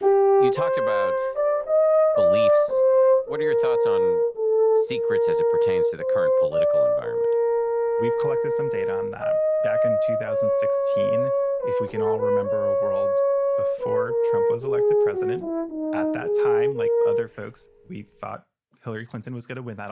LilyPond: \new Staff \with { instrumentName = "horn" } { \time 4/4 \tempo 4 = 111 g'4 c''4. d''8 dis''4 | d''4 c''4 ais'2 | a'4 ais'2 c''4 | d''4 ais'2.~ |
ais'4 dis''2 cis''4~ | cis''4. b'8 a'8 b'8 cis''4~ | cis''4. b'8 ais'4 gis'4 | fis'8 e'8 dis'4 gis'4 ais'4 | }